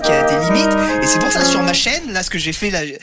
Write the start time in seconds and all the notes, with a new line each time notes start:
0.00 D#3 A#3 G4 D#5
0.41 G3 D#4 A#4
0.86 G#3 G#4 C5
1.33 F3 C#4 C#5